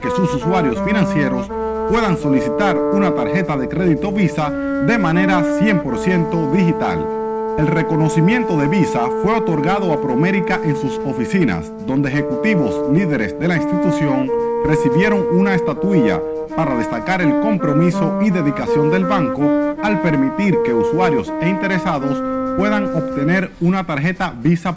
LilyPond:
\new Staff \with { instrumentName = "bassoon" } { \time 4/4 \tempo 4 = 82 b8 a8 g4 a4 d4~ | d2 cis'4 d'4 | a1~ | a1~ |
a8 d2 d'4 ais8~ | ais4. dis4 dis'4 d'8 | c'8 g8 gis8 ais8 c'8 d'8 dis'4 | ais4 dis'4 c'2 | }